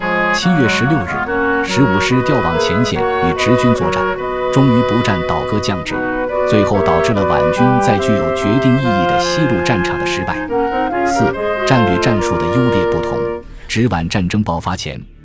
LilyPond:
<<
  \new Staff \with { instrumentName = "flute" } { \time 4/4 \tempo 4 = 143 cis''1~ | cis''4 dis''4 e''4 fis''4 | dis''4 cis''4 dis''2~ | dis''2 b'4 d''4 |
e''4 d''4 g''4 e''4~ | e''4 f''4 gis''2~ | gis''4 fis''4 f''4 dis''4 | f''8 dis''8 d''2. | }
  \new Staff \with { instrumentName = "oboe" } { \time 4/4 gis'4 fis'4. f'8 fis'4 | ais'4 b'2 cis''4 | b'4 ais'4 b'2~ | b'2 fis'4 b'4 |
cis''4 b'2 c''4~ | c''1~ | c''4 ais'4 gis'8 ais'8 c''4~ | c''4 ais'2. | }
  \new Staff \with { instrumentName = "clarinet" } { \time 4/4 gis4 ais8 gis8 ais8 b8 cis'4 | fis'2 gis'4 fis'4~ | fis'1~ | fis'2 dis'4 fis'4 |
g'4 fis'4 g'2~ | g'4 f'2.~ | f'8 dis'8 cis'8 dis'8 f'8 g'8 gis'8 fis'8 | f'1 | }
  \new Staff \with { instrumentName = "bassoon" } { \time 4/4 f4 fis4. gis8 ais4 | fis4 b4 ais8 gis8 ais4 | b4 fis4 b2~ | b2 b,4 b4 |
ais4 b4 g4 c'4 | c4 f2.~ | f4 ais8 c'8 cis'4 gis4 | a4 ais2. | }
>>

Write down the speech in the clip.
七月十六日，十五师调往前线与直军作战，终于不战倒戈降职。最后导致了皖军在具有决定意义的西路战场的失败。四战略战术的优劣不同。直皖战争爆发前，